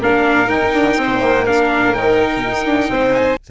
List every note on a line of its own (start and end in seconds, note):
0.00 0.48 A#3
0.00 0.47 D4
0.00 1.00 A#4
0.00 0.49 F5
0.47 1.43 D#4
0.47 0.72 D#4
0.47 1.46 G5
0.73 0.97 D4
0.97 1.21 C4
0.97 1.44 C5
1.21 1.94 A#3
1.44 1.95 D4
1.44 2.89 A#4
1.44 1.93 F5
1.93 2.42 D#3
1.93 3.37 D#4
1.93 3.14 G5
2.43 2.65 D#4
2.65 2.89 D4
2.89 3.37 C4
2.89 3.37 C5
3.14 3.37 G#5